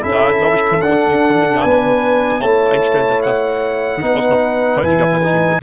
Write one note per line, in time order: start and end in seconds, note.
0.00 0.80 C#4
0.00 0.80 E4
0.00 1.59 A4
0.00 0.81 E5
0.80 1.60 D4
0.80 2.42 D4
0.80 1.61 F#5
1.59 2.41 B3
1.59 2.39 B4
1.59 2.41 G#5
2.41 4.01 A3
2.41 4.01 E4
2.41 4.00 C#5
2.41 3.21 A5
3.22 4.82 F#5
4.01 4.82 B3
4.01 4.81 D#4
4.01 5.59 B4
4.81 5.59 E3
4.81 5.21 E4
4.81 5.59 G#5
5.22 5.59 D#4